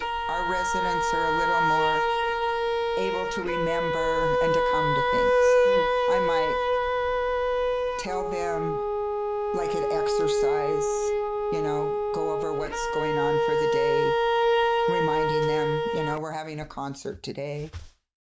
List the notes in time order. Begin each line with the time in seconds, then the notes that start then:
0.00 A#4
3.47 B4
8.05 G#4
12.70 A#4